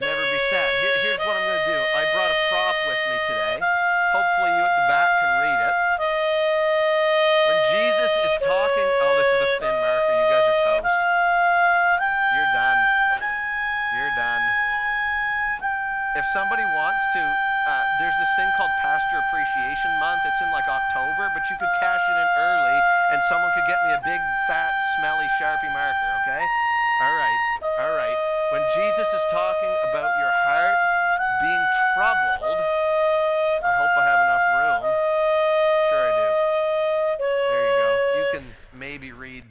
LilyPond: \new Staff \with { instrumentName = "clarinet" } { \time 4/4 \tempo 4 = 50 cis''4 dis''2 f''4~ | f''4 dis''2 cis''4 | dis''4 f''4 g''4 gis''4~ | gis''4 g''2.~ |
g''2 f''2 | g''2 ais''4 dis''4~ | dis''4 f''4 fis''4 dis''4 | f''4 dis''2 cis''4 | }